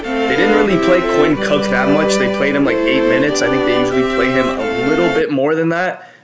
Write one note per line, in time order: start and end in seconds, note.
0.00 0.33 A3
0.00 0.37 C4
0.00 0.65 A4
0.00 0.68 F5
0.33 0.65 B3
0.33 0.68 D4
0.67 1.33 C4
0.67 1.01 E4
0.67 1.00 G4
0.67 1.33 E5
1.01 1.34 F4
1.01 1.31 A4
1.31 2.64 G3
1.31 2.64 G4
1.31 2.61 B4
1.31 2.65 D5
2.64 3.29 A3
2.64 3.27 E4
2.64 3.28 A4
2.64 3.26 C5
3.26 3.92 B3
3.26 3.92 D4
3.26 4.57 G4
3.26 3.91 D5
3.91 4.57 C4
3.91 5.22 C4
3.91 4.56 E5
4.57 5.22 A3
4.57 5.22 A4
4.57 5.22 F5